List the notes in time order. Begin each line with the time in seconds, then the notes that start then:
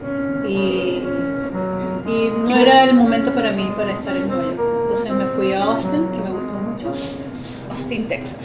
0.00 C#4
0.53 C#3
1.01 C#4
1.52 F#3
2.03 G#3
2.52 A#3
2.77 C4
3.03 C#4
3.56 G#3
4.03 C#4
4.28 C4
4.57 A#3
5.07 C4
5.57 C#4
5.82 F#3
6.30 G#3
6.80 C#3